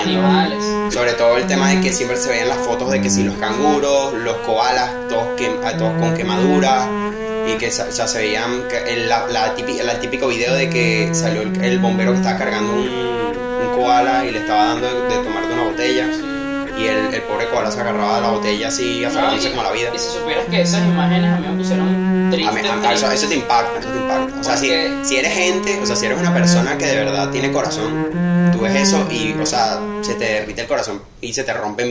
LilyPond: \new Staff \with { instrumentName = "cello" } { \time 4/4 \tempo 4 = 63 fis8 gis8 ais8 fis8 b4 g,8 gis8 | ais4 b4 e8 fis8 gis8 a8 | b2. e4 | fis4 gis8 ais8 b8 cis'8 dis'8 b8 |
e'8 dis'8 cis'8 c'8 ais8 gis4 cis'8~ | cis'8 ais4 f4 fis4 gis8~ | gis8 ais8 c'8 cis'4 gis4 f8 | cis4 dis8 f8 g8 dis8 gis4 | }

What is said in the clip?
animales. sobre todo el tema de que siempre se veían las fotos de que si los canguros, los koalas, todos, ah, todos con quemaduras, y que o sea, se veían el, la, la típi- el típico video de que salió el, el bombero que estaba cargando un, un koala y le estaba dando de, de tomar de una botella, Sí. y el, el pobre koala se agarraba de la botella así, aferrándose No, como la vida. Y si supieras que esas imágenes a mí me pusieron A triste, mí- a- a- triste. eso, eso te impacta, eso te impacta. O sea, si, si eres gente, o sea, si eres una persona que de verdad tiene corazón, tú ves eso y, o sea, se te derrite el corazón y se te rompen